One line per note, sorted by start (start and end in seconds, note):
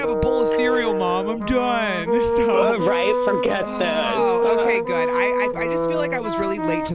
0.00 1.38 D#3
1.39 2.04 G#3
2.04 2.73 A#3
2.77 3.45 B3
3.45 4.14 G#3
4.14 4.83 A#3
4.83 5.52 B3
5.52 6.21 E3
6.22 6.56 E4
6.56 6.90 D#4